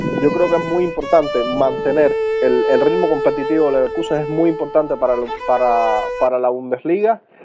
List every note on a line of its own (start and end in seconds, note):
0.00 0.99 B4
1.01 1.22 C#5
1.22 1.62 D5
1.63 5.05 A4
5.05 5.25 B4
5.27 5.37 A4
5.39 6.28 B4